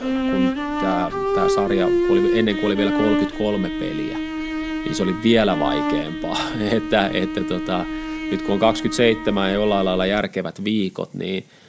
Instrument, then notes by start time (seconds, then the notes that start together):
viola
0.00 C4
0.55 D4
1.10 G4
1.65 F4
2.48 D#4
2.74 D4
3.32 D#4
5.49 D4
6.06 D#4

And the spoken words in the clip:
kun tämä, tämä sarja, kun oli, ennen kuin oli vielä 33 peliä, niin se oli vielä vaikeampaa. että, että tota, nyt kun on 27 ja jollain lailla järkevät viikot, niin,